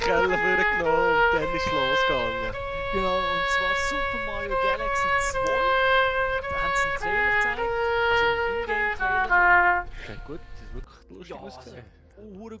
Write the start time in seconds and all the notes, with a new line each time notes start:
0.00 A#4
0.28 G#4
0.84 A#4
1.40 C5
2.53 C#5
4.49 C5
4.77 C#5
5.33 C5
6.42 C#5
7.00 G#4
7.57 A#4
8.67 G#4
8.99 F#4
9.28 F4